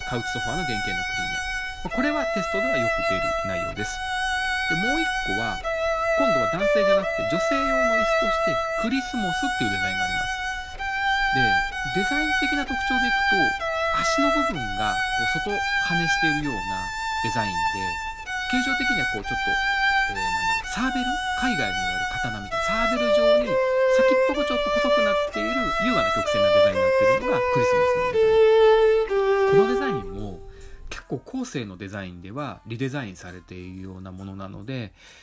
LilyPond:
\new Staff \with { instrumentName = "violin" } { \time 4/4 \tempo 4 = 64 fis''2 e''2 | fis''2 e''4 d''8 e''8~ | e''4. fis''2 g''8~ | g''8 fis''4 g''4 e''4 fis''8~ |
fis''8 g''4 a''2 fis''8~ | fis''8 g''4 a''8 fis''2 | e''8 d''8 c''4 d''4 e''4 | d''8 c''8 b'4 a'4 g'4 | }